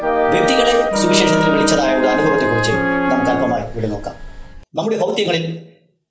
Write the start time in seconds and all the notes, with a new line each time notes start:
0.00 D#3 A#3 G4 D#5
0.90 G3 D#4 A#4
1.81 G#3 G#4 C5
2.67 F3 C#4 C#5